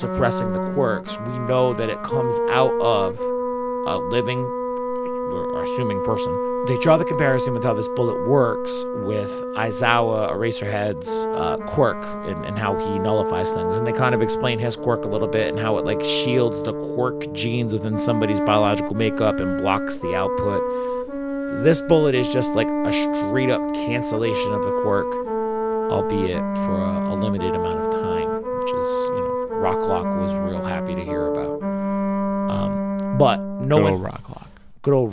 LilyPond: \new Staff \with { instrumentName = "bassoon" } { \time 4/4 \tempo 4 = 57 fis4 gis4 ais4 b4~ | b1~ | b2~ b8 a8 gis4 | a2 d2~ |
d4 d'4 cis'4 b4 | cis'4 d'2 b4 | a4 g4 a4 b4 | a8 g8 fis8 d8 g2 | }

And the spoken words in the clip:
suppressing the quirks, we know that it comes out of a living, we're assuming person. They draw the comparison with how this bullet works with Aizawa Eraserhead's uh, quirk and, and how he nullifies things. And they kind of explain his quirk a little bit and how it like shields the quirk genes within somebody's biological makeup and blocks the output. This bullet is just like a straight up cancellation of the quirk albeit for a, a limited amount of time, which is, you know, Rocklock was real happy to hear about. Um, but no one, old